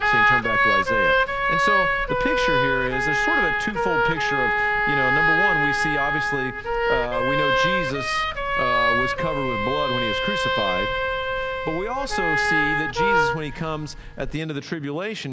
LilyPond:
\new Staff \with { instrumentName = "oboe" } { \time 4/4 \tempo 4 = 144 gis'4 cis''4 c''4 cis''4~ | cis''4 b'2 gis'4~ | gis'4 ais'4 gis'2~ | gis'1 |
ais'4 c''2 dis''4 | cis''2 c''2~ | c''1~ | c''4 gis'2 ais'4 | }